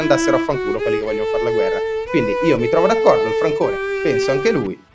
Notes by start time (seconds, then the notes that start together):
0.00 E4
0.52 F#4
0.78 G#4
1.06 A4
2.06 B4
2.58 A4
3.61 G4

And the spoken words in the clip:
andassero a fanculo quelli che vogliono fare la guerra. Quindi io mi trovo d'accordo, il Francone penso anche lui,